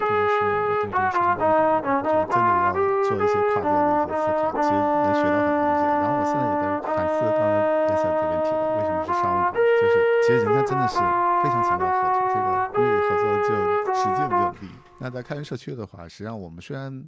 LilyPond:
\new Staff \with { instrumentName = "trombone" } { \time 4/4 \tempo 4 = 132 gis'2 fis'8 f'8 dis'4 | cis'8 dis'8 f'4 g'4 gis'4 | d'4 dis'4 d'2~ | d'2. dis'4~ |
dis'1 | f'4 ais'2 gis'8 fis'8 | f'2 fis'2 | gis'2~ gis'8 fis'4 f'8 | }